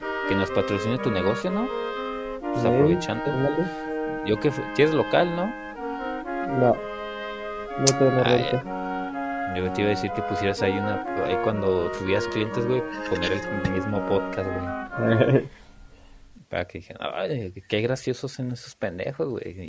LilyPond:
<<
  \new Staff \with { instrumentName = "flute" } { \time 4/4 \tempo 4 = 125 dis''1~ | dis''4 f''4 g''2~ | g''4 gis''2. | fis''4 f''4 dis''2 |
f''2 fis''4 f''4 | fis''4 f''4 fis''4 f''4 | dis''4 cis''2 c''4 | cis''4 dis''2 cis''4 | }
  \new Staff \with { instrumentName = "oboe" } { \time 4/4 ais'4 c''4 cis''4 c''4~ | c''4 ais'2.~ | ais'4 c''2. | ais'4 gis'8 ais'8 c''2 |
cis''4. b'8 ais'4 gis'4 | ais'4 b'4 ais'4 gis'8 cis''8 | ais'2. gis'4~ | gis'4 ais'4 gis'8 fis'8 f'4 | }
  \new Staff \with { instrumentName = "clarinet" } { \time 4/4 g'4. gis'8 ais'4 gis'4~ | gis'4 f'4 dis'2~ | dis'1 | cis'8 dis'8 f'8 g'8 gis'2~ |
gis'2 cis'2~ | cis'4 gis'4 cis'8 dis'8 f'4 | fis'4 f'4 dis'2 | cis'2 c'4 gis4 | }
  \new Staff \with { instrumentName = "bassoon" } { \time 4/4 dis'8 d'8 c'4 g4 gis8 ais8 | c'4 d'4 dis'2 | dis4 gis2. | ais8 c'8 cis'4 gis2 |
cis'4 cis4 fis4 cis4 | fis4 gis4 ais8 c'8 cis'8 ais8 | fis8 gis8 ais8 gis8 g8 dis8 gis8 fis8 | f4 fis4 gis4 cis4 | }
>>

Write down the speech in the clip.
que nos patrocine tu negocio, ¿no? Pues aprovechando. Yo que tienes local, ¿no? No, no te dan Ah. Yo te iba a decir que pusieras ahí una, ahí cuando tuvieras clientes, güey, poner el mismo podcast, güey. Para que dijeran, ay, qué graciosos son esos pendejos, güey.